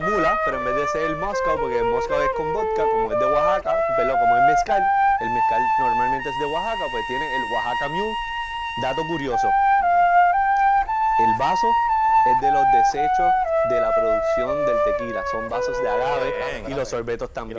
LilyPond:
\new Staff \with { instrumentName = "flute" } { \time 4/4 \tempo 4 = 116 dis''4 d''4. c''8 ais'4 | c''8 ais'8 a'4 d''4 e''4 | f''4 g''4 a''2 | ais''1~ |
ais''2 g''4 f''4 | g''4 a''4 ais''4 a''4 | g''4 fis''4 e''2 | d''4 cis''4 b'2 | }